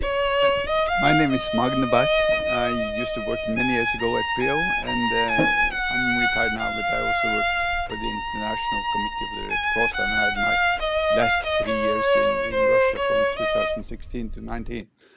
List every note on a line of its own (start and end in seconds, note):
0.02 0.66 C#5
0.66 0.88 D#5
0.88 1.29 F5
1.29 3.56 D#5
3.56 3.99 G#5
3.99 4.40 A#5
4.40 4.83 G#5
4.86 5.28 A#5
5.28 5.71 G#5
5.71 6.57 F#5
6.59 7.88 F5
7.89 9.49 A#5
9.49 9.92 G#5
9.93 10.35 F#5
10.35 10.79 F5
10.79 11.21 D#5
11.21 11.43 F5
11.43 11.65 D#5
11.66 12.51 C#5
12.51 12.94 C5
12.96 13.36 C#5
13.36 13.79 D#5